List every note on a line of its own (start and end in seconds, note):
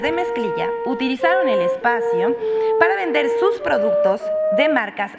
0.00 1.18 A#4
1.19 1.79 C5
1.81 2.38 A#4
2.38 2.98 A4
2.99 3.59 A#4
3.59 4.19 D5
4.20 4.79 D#5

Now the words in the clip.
de mezclilla utilizaron el espacio para vender sus productos de marcas